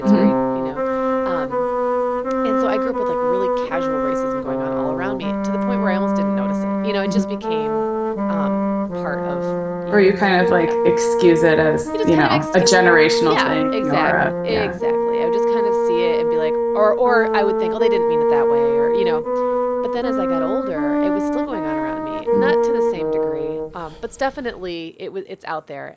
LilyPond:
\new Staff \with { instrumentName = "bassoon" } { \time 4/4 \tempo 4 = 81 c4 c'4 b4 c'4 | b4 c'4 c4 g4~ | g2 a4 g4 | f2 ais2 |
dis'4 ais4 c'4 f4 | ais2. a4 | ais2 b4 c'4 | d'4 dis'4 ais4 dis4 | }